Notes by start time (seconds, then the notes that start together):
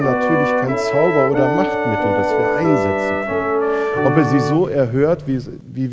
0.00 B3 F#4 B4 D5
0.66 C#4 E4 A4 E5
1.33 D4 F#5
1.64 C#4
1.99 B3 B4
2.28 A3
2.62 G3 E5
3.25 A3 C#4 A4
3.60 D5
3.95 D3 F#4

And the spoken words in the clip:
natürlich kein Zauber oder Machtmittel, das wir einsetzen können. Ob er sie so erhört, wie, wie